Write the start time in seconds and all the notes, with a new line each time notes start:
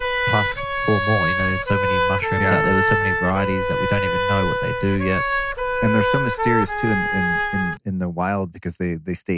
0.00 B4
0.56 C#5
1.65 B4
2.22 A4
3.34 B4
4.99 C#5
5.57 B4
6.37 A4
6.67 G#4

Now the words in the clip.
plus four more. You know, there's so many mushrooms Yeah. out there with so many varieties that we don't even know what they do yet. And they're so mysterious too in in in, in the wild because they they stay